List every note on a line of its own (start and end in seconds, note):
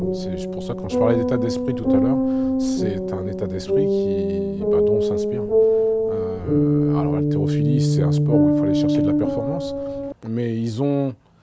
0.00 0.90 F#3
0.90 1.82 B3
1.84 2.77 C4
2.77 3.67 F#3
3.67 4.59 G3
4.60 5.48 G#3
5.48 6.41 A3
6.47 8.29 D3
8.29 9.21 D4
9.23 10.12 C#4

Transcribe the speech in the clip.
C'est pour ça, quand je parlais d'état d'esprit tout à l'heure, c'est un état d'esprit ben, dont on s'inspire. Euh, alors, l'haltérophilie, c'est un sport où il faut aller chercher de la performance, mais ils ont